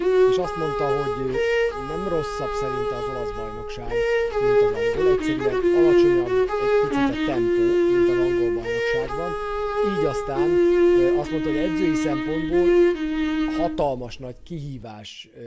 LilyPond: \new Staff \with { instrumentName = "viola" } { \time 4/4 \tempo 4 = 139 fis'4 gis'2 ais'4 | gis'1~ | gis'4 ais'4 gis'4 ais'8 fis'8 | dis'8 gis'16 fis'16 f'4. fis'8 gis'4 |
cis'8 dis'8 f'2. | ais'4 gis'2. | f'2 dis'2~ | dis'4 f'4 dis'2 | }